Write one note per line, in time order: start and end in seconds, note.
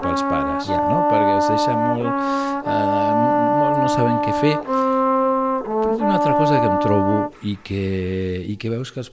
0.00 0.66 C#4
0.66 1.99 D4
2.00 2.63 C#4
2.63 4.63 D4
4.64 5.64 C4
5.66 5.98 A3
5.98 7.32 D4